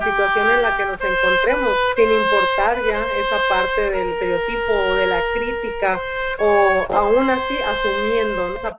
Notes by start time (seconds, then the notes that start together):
0.00 G4
1.00 C5
1.48 B4
1.95 C5
2.73 B4
2.93 C5
3.92 A#4
5.92 C5
6.37 C#5
6.92 C5